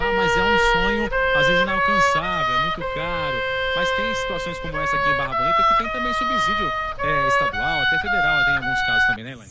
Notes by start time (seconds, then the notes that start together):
0.00 A#4
1.11 C5
1.66 C#5
2.21 D#5
2.80 C5
4.72 C#5
5.31 E5
5.83 D#5
6.97 C#5
7.52 F#5
8.05 F5
8.61 F#5